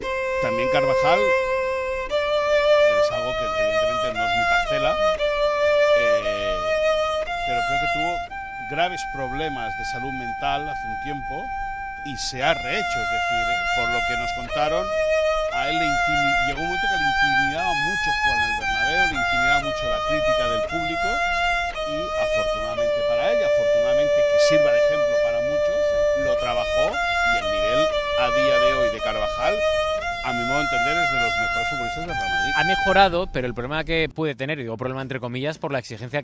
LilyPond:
\new Staff \with { instrumentName = "violin" } { \time 4/4 \tempo 4 = 58 c''2 d''4 dis''4 | f''8 dis''8 d''4 dis''4 f''4 | g''1 | f''2 dis''4 f''4 |
g''4 gis''4 g''8 f''8 dis''4 | f''4 dis''4 d''2~ | d''4. dis''8 f''8 dis''8 d''4 | dis''4 f''2 g''4 | }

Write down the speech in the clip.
también Carvajal, eh, a ver, es algo que evidentemente no es mi parcela, mm. eh, pero creo que tuvo graves problemas de salud mental hace un tiempo y se ha rehecho, es decir, mm. por lo que nos contaron, a él le llegó un momento que le intimidaba mucho jugar en el Bernabéu, le intimidaba mucho la crítica del público y afortunadamente para ella, afortunadamente que sirva de ejemplo para muchos, sí. lo trabajó y el nivel a día de hoy de Carvajal a mi modo de entender, es de los mejores futbolistas del Real Madrid. Ha mejorado, pero el problema que puede tener, digo problema entre comillas, por la exigencia